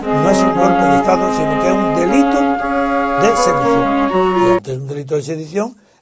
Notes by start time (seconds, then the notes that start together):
0.00 G#3 C4 G#4 D#5
0.29 F#3
0.53 F3 C#4 F5
0.77 F#3
1.02 G#3 C4 D#5
2.05 C#3 C#4 F5
2.57 C#4 G#4 C#5
3.35 B3
3.59 A#3 C#4
3.83 G#3
4.08 F#3 F#4 A#5
4.34 F4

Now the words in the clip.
No es un golpe de Estado, sino que es un delito de sedición. Y ante un delito de sedición